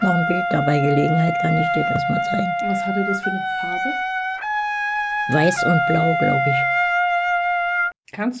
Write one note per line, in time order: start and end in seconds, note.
0.00 3.22 F5
3.22 4.40 F#5
4.41 5.56 G#5
5.56 7.91 F5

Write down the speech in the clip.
noch ein Bild dabei, Gelegenheit kann ich dir das mal zeigen. Was hatte das für eine Farbe? Weiß und blau, glaube ich. Kannst